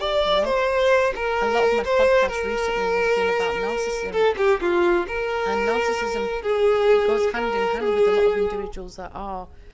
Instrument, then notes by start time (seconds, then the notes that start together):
violin
0.00 D5
0.44 C5
1.15 A#4
1.85 C5
2.28 A#4
4.12 A4
4.37 G4
4.61 F4
5.07 A#4
6.42 G#4
7.34 A#4
7.79 G#4